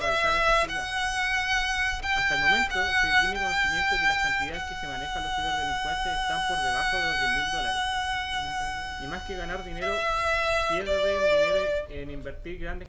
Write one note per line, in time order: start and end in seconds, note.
0.00 0.67 E5
0.68 2.02 F#5
2.02 2.68 G5
2.70 3.34 F#5
3.34 4.51 G5
4.53 9.81 F#5
9.81 10.81 E5
10.86 11.86 D5